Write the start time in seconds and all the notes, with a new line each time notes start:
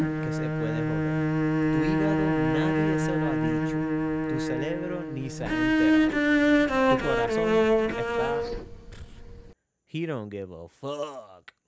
0.00 D#3
5.48 D#4
6.12 D4
6.68 C4
7.00 A#3
7.28 A3
7.91 A#3